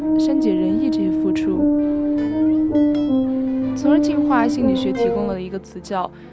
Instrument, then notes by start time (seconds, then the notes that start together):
tuba
0.00 D#4
1.55 D4
2.30 D#4
2.71 D4
3.07 C4
3.81 D4
4.61 C4
4.96 A#3